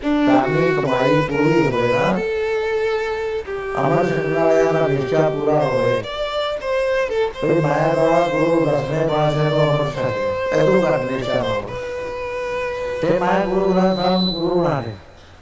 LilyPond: \new Staff \with { instrumentName = "violin" } { \time 4/4 \tempo 4 = 139 d'4 fis'4 b'4 ais'4 | b'4 a'2. | g'1~ | g'4 c''4 d''4~ d''16 c''8.~ |
c''8 a'8 c''2.~ | c''4 d''2 c''4~ | c''2 d''8 c''8 b'4~ | b'1 | }